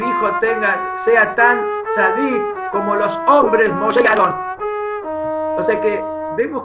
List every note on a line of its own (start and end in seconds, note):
0.00 0.43 F4
0.47 1.38 F#4
1.38 1.84 G#4
1.85 2.31 A4
2.31 2.54 G#4
2.55 2.73 F#4
2.73 3.42 E4
3.44 3.65 D#4
3.65 4.10 C#4
4.12 4.57 F#4
4.60 5.03 G#4
5.03 6.40 D#4